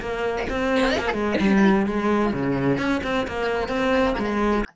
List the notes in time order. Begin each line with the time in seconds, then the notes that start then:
0.00 A#3
0.49 C4
0.97 A#3
1.13 G#3
1.40 G3
1.86 G#3
2.33 C#3
2.78 C#4
3.03 C4
3.27 A#3
3.68 C4
4.18 G#3